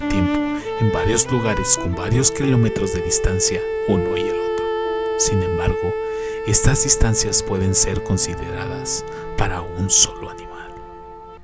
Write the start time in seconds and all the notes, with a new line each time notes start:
0.00 D4
0.63 A4
1.25 B4
1.91 A4